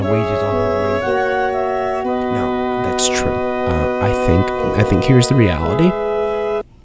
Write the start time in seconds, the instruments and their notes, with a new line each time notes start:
0.00 tuba C#4, saxophone G#4, violin C#5, clarinet E5
0.50 tuba B3
1.00 tuba A#3, saxophone F#4, clarinet F#5
1.52 clarinet E5
2.03 tuba B3, violin B4, clarinet D#5
4.56 tuba A#3
5.60 tuba G#3, saxophone G#4, clarinet E5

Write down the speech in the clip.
the wages on his wage. No, that's true. Uh, I think I think here's the reality.